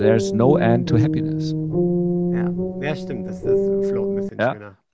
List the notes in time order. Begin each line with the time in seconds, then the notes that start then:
0.00 G3
0.43 F3
0.85 D#3
1.72 F3
2.56 F#3
3.45 G3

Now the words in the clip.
There's no end to happiness. Ja, ja stimmt. Das, das float ein bisschen schöner.